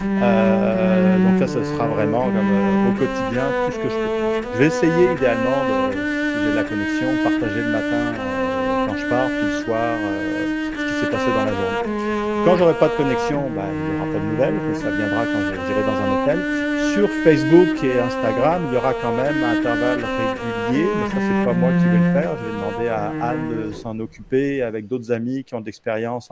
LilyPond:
\new Staff \with { instrumentName = "cello" } { \time 4/4 \tempo 4 = 81 g4 fis4 d4 g4 | c'8 b8 a4 b4 c'4 | d'4 dis'4 d'4 c'4 | d'4 dis'4. d'8 c'8 ais8 |
gis4 ais4 dis2 | d'4 c'4 d'4 dis'4 | c'4 ais4 dis'8 d'8 c'8 ais8 | gis8 g8 f4 ais4 dis4 | }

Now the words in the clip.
euh, donc là, ce sera vraiment comme euh, au quotidien tout ce que je peux. Je vais essayer idéalement, de, si j'ai la connexion, partager le matin euh, quand je pars, puis le soir, ce qui s'est passé dans la journée. Quand j'aurai pas de connexion, bah, il n'y aura pas de nouvelles, mais ça viendra quand j'irai dans un hôtel. Sur Facebook et Instagram, il y aura quand même un intervalle régulier, mais ça, c'est pas moi qui vais le faire. Je vais demander à Anne de s'en occuper avec d'autres amis qui ont de l'expérience